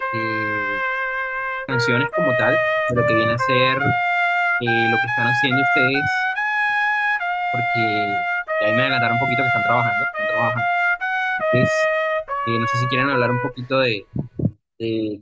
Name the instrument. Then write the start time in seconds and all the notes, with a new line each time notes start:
trumpet
0.00 C5
1.70 A#4
2.12 D#5
2.95 D5
3.39 C5
3.79 F5
4.65 G5
5.06 G#5
5.50 F5
5.93 F#5
6.35 G#5
7.19 F5
8.47 D#5
8.88 F5
10.13 D#5
10.56 F5
11.00 F#5
11.40 D#5
12.27 C#5
13.11 B4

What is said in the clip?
de canciones como tal, de lo que viene a ser eh, lo que están haciendo ustedes, porque ahí me adelantaron un poquito que están trabajando, están trabajando. Entonces, eh, no sé si quieren hablar un poquito de, de,